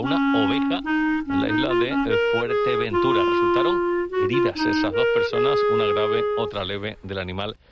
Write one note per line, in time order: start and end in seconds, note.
0.00 0.82 C#4
0.82 1.23 D#4
1.25 1.45 C#4
1.45 1.65 D#4
1.66 1.86 F4
1.86 2.06 C#4
2.07 2.45 A#4
2.45 2.86 G#4
2.90 4.09 F4
4.09 4.29 F#4
4.30 4.50 F4
4.54 4.90 D#4
4.90 5.30 A#4
5.30 6.53 G#4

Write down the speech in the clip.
una oveja en la isla de eh, Fuerteventura. Resultaron heridas esas dos personas, una grave, otra leve del animal.